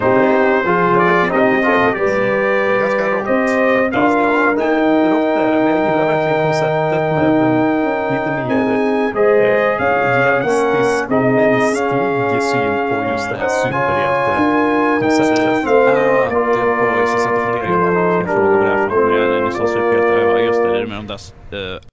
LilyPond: <<
  \new Staff \with { instrumentName = "trumpet" } { \time 4/4 \tempo 4 = 92 c''4. d''8 dis''4 d''4~ | d''4 dis''4 f''4 g''4~ | g''1~ | g''4 gis''4 dis''4 f''4 |
fis''4 dis''4 f''2~ | f''8 fis''8 gis''2 g''4 | f''8 dis''8 d''2 c''4 | ais'4 c''4 d''2 | }
  \new Staff \with { instrumentName = "horn" } { \time 4/4 g'4 gis'4 g'8 a'8 b'4~ | b'4 c''4 ais'2~ | ais'1~ | ais'4 gis'4 c''4 cis''4 |
ais'4 gis'2. | cis''8 c''8 cis''4 ais'2 | c''4 ais'2 a'4 | g'4 f'2. | }
  \new Staff \with { instrumentName = "trombone" } { \time 4/4 dis'4 f'4 dis'8 f'8 g'4~ | g'2 f'4 dis'4~ | dis'1~ | dis'2 gis'2 |
cis'4 dis'4 cis'2~ | cis'8 dis'8 f'2 dis'4 | c'4 f'2~ f'8 dis'8 | d'4 c'4 ais2 | }
  \new Staff \with { instrumentName = "tuba" } { \time 4/4 c'4 f4 c'4 g4~ | g4 c'4 d'4 dis'4~ | dis'4 dis2 dis'4 | cis'4 c'4 gis4 cis'4 |
ais4 c'4 cis'2~ | cis'4 cis4 d'4 dis'4 | a4 ais2 f4 | g4 a4 ais2 | }
>>